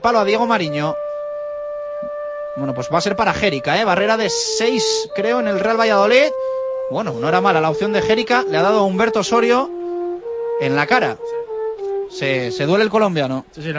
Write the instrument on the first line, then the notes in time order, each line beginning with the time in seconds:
horn
0.00 C5
0.63 D5
3.86 C5
4.14 A#4
4.44 A4
5.09 D5
5.74 C5
7.03 A#4
7.67 A4
8.28 G4
8.91 A4
9.24 G4
9.57 F4
10.21 A#4
10.85 A4
11.19 A#4
11.46 A4
11.77 G4
12.11 F#4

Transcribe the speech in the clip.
palo a Diego Mariño. Bueno, pues va a ser para Jérica, ¿eh? Barrera de 6, creo, en el Real Valladolid. Bueno, no era mala la opción de Jérica. Le ha dado a Humberto Osorio en la cara. Se, se duele el colombiano. Sí, sí, le